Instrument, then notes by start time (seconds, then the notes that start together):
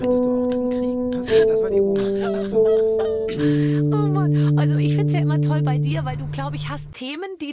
tuba
0.00 B3
1.28 A3
1.69 G3
2.52 A3
3.35 D3